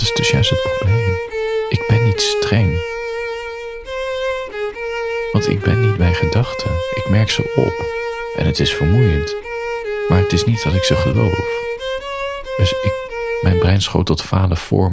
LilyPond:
\new Staff \with { instrumentName = "violin" } { \time 4/4 \tempo 4 = 140 ais'4 c''4 ais'4 a'4 | ais'4 gis'4 ais'2~ | ais'4 c''4. gis'8 ais'4~ | ais'8 gis'8 g'4 ais'4 c''4~ |
c''4 ais'2. | gis'2 ais'4 gis'4~ | gis'8 ais'8 c''4 ais'4. c''8 | cis''4 c''4. ais'4 a'8 | }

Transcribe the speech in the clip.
is dus juist het probleem. Ik ben niet streng. Want ik ben niet mijn gedachten. Ik merk ze op. En het is vermoeiend. Maar het is niet dat ik ze geloof. Dus ik, mijn brein schoot tot falen voor,